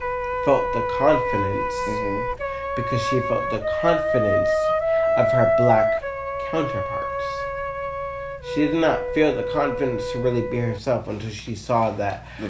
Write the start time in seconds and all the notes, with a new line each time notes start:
0.00 B4
2.39 C#5
3.60 D#5
4.80 E5
6.01 C#5
8.39 B4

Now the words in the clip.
felt the confidence Mm-hmm. because she felt the confidence of her black counterparts. She did not feel the confidence to really be herself until she saw that The